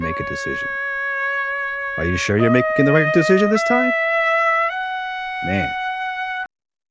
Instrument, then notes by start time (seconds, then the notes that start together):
trumpet
0.01 C#5
2.39 D#5
3.53 E5
4.69 F#5